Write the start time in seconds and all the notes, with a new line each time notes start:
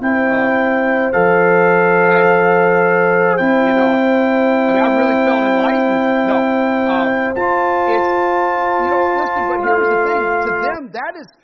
0.00 C4 E4 C5 G5
1.12 F3 A4 F5
3.37 C4 E4 G5
7.34 F4 A5
9.62 A3 F5